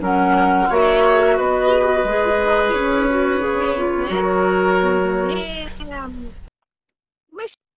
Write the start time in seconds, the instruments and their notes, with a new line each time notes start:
0.00 bassoon F#3, clarinet C#4, oboe A#4, flute F#5
0.69 bassoon A#3, clarinet F#4, oboe C#5, flute E5
1.37 bassoon B3, oboe B4, flute D#5
2.04 bassoon G#3, clarinet G#4
2.71 bassoon C#4, flute C#5
3.09 clarinet F#4
3.39 bassoon C#3, clarinet G#4
3.76 clarinet F4
4.06 bassoon F#3, clarinet F#4, oboe A#4